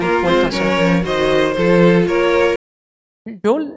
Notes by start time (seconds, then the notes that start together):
0.00 A#3 F4 A#4
0.24 G#3 C4 C5
0.49 F#3 C#4 A#4 C#5
0.78 F3
1.02 D#3 F#4 C5 D#5
1.52 F3 F4 A4 C5
2.06 A#3 A#4 C#5